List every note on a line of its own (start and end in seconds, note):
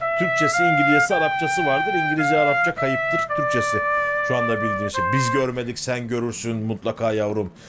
0.00 0.53 E5
0.53 1.08 F5
1.10 2.18 G5
2.18 2.73 F5
2.76 3.28 E5
3.28 4.93 D5
4.93 5.48 C5